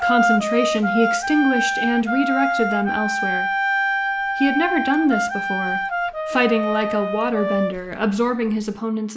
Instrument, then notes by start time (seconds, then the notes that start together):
clarinet
0.00 F5
0.39 D#5
0.81 F5
1.20 G5
2.05 F5
2.84 G5
5.08 F5
5.29 G5
5.90 F5
6.13 D#5
7.32 D5